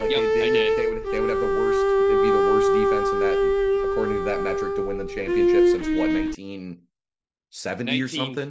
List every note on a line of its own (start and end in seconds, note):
0.00 1.04 A4
1.04 5.25 G4
5.26 5.79 F4
5.80 6.33 D#4